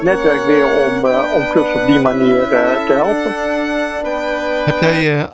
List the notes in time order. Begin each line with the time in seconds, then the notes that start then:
0.00 C#4 C#5 F#5
0.07 A#3
1.03 B3 D4 B4 G5
1.56 F#5
2.05 C#4 E4 E5
2.53 A4
3.04 D4 F#5
4.03 B3 B4 G5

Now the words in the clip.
netwerk weer om, eh, om clubs op die manier eh, te helpen. Heb jij